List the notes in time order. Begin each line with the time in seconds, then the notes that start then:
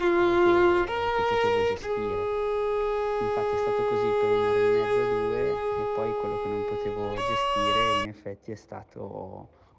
0.00 F4
0.87 A#4
1.82 G#4
7.16 C#5